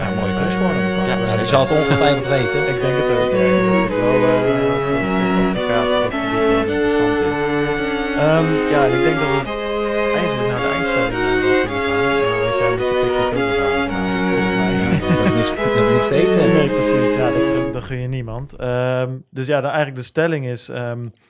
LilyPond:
<<
  \new Staff \with { instrumentName = "violin" } { \time 4/4 \tempo 4 = 108 fis''2. f''4 | fis''4 dis''4 cis''4 b'4 | e''2 d''4 e''4 | fis''1 |
f''4 dis''2 f''4 | fis''4 f''4 cis''4 dis''4 | f''4 fis''2 dis''4 | e''4 dis''8 cis''8 c''4 cis''4 | }
  \new Staff \with { instrumentName = "violin" } { \time 4/4 cis''1~ | cis''4. b'4 ais'8 gis'4~ | gis'4 ais'4 fis'4 a'4~ | a'2. gis'4~ |
gis'8 ais'8 c''2 cis''8 c''8 | ais'8 c''8 cis''2 b'8 ais'8 | gis'4 ais'2 fis'4 | b'4 a'4 gis'2 | }
  \new Staff \with { instrumentName = "viola" } { \time 4/4 ais'2. gis'4 | fis'2~ fis'8. e'16 dis'4 | cis'2 b4 cis'4 | d'2. dis'4 |
f'8 g'8 gis'2. | fis'4 gis'4. fis'4. | cis'2. dis'4 | gis'4 fis'8 e'8 dis'4 e'4 | }
  \new Staff \with { instrumentName = "cello" } { \time 4/4 fis2. cis'4 | ais4 b4 fis4 gis4 | cis4 fis4 b4 a4 | d'4 d4 cis'4 c'4 |
cis'4 gis2 cis'4 | dis'4 cis'4 ais4 b4 | cis'4 fis2 b8 ais8 | gis4 fis4 gis4 cis4 | }
>>